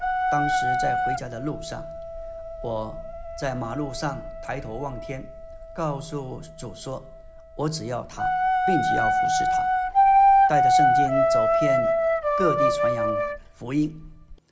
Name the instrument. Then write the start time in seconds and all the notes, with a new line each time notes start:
flute
0.00 F#5
1.16 E5
8.17 F#5
9.92 G5
10.49 F#5
11.07 E5
12.22 D5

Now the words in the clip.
当时在回家的路上，我在马路上抬头望天，告诉主说：“我只要他，并且要服侍他，带着圣经走遍各地传扬福音，